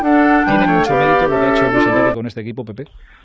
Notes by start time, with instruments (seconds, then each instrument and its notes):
0.00 bassoon D4, clarinet D4, oboe A4, flute F#5
0.44 bassoon G3, oboe B4, flute G5
0.66 bassoon A3, oboe C#5
0.85 bassoon B3, clarinet G4, oboe D5, flute F5
1.28 bassoon C#4, oboe A4, flute E5
1.71 bassoon D4, clarinet F4, flute D5
1.89 bassoon C4, clarinet E4